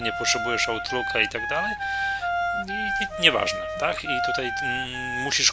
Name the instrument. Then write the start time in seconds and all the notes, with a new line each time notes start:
clarinet
0.00 F5
0.86 G5
1.36 G#5
1.78 G5
2.20 F5
2.67 G5
3.09 D#5
4.04 F5
4.41 G5
4.92 G#5